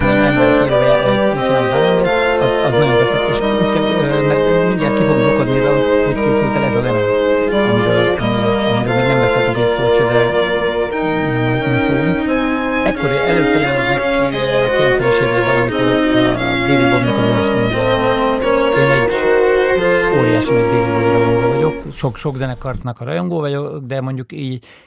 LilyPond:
<<
  \new Staff \with { instrumentName = "violin" } { \time 4/4 \tempo 4 = 88 g''4 d''4 dis''4 f''8 dis''8 | d''4 dis''4 c''4 cis''4 | c''4 ais'4 c''4 d''4 | dis''4 f''4 d''2 |
g''2 gis''4 f''4~ | f''4 dis''4 cis''4 dis''4 | f''4 dis''2 cis''4 | c''2 ais'2 | }
  \new Staff \with { instrumentName = "horn" } { \time 4/4 b'8 c''8 d''8 b'8 c''2 | ais'2 gis'4 ais'4 | gis'4 ais'4 gis'2 | ais'4 c''4 ais'2~ |
ais'2 c''4 gis'4 | cis''4 c''4 ais'4 gis'8 fis'8 | f'4 ais'4 c''4. ais'8~ | ais'4 a'4 f'2 | }
  \new Staff \with { instrumentName = "cello" } { \time 4/4 d'4 g'2 f'4~ | f'4 dis'2.~ | dis'2. f'4 | ais4 f'2. |
dis'2. cis'8 dis'8 | f'8 cis'8 gis'8 fis'8 f'4 dis'4 | cis'2 c'4 cis'8 f'8 | fis'4 f'8 dis'8 cis'2 | }
  \new Staff \with { instrumentName = "bassoon" } { \time 4/4 g8 a8 b8 g8 c'8 ais8 a4 | ais8 gis8 g4 gis4 g4 | gis4 g4 gis4 g8 f8 | g4 a4 ais2 |
dis'4 cis'4 c'4 cis'4 | cis4 gis4 ais4 c'4 | cis'4 g4 a4 ais4 | dis4 f4 ais2 | }
>>